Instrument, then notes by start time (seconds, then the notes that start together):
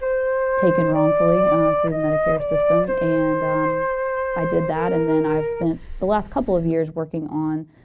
flute
0.00 C5
0.93 D5
1.90 D#5
2.39 D5
2.87 C5
4.74 A#4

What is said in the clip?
taken wrongfully uh, through the Medicare system. And um, I did that. And then I've spent the last couple of years working on